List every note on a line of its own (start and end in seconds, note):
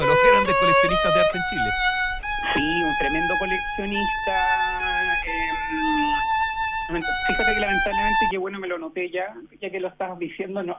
0.01 0.44 B4
0.45 0.88 C#5
0.88 1.32 D#5
1.32 2.20 F#5
2.22 3.93 G#5
3.93 4.79 A5
4.79 5.23 G#5
5.27 7.01 A5
7.01 7.65 F#5
7.65 7.87 G5
7.91 8.31 A5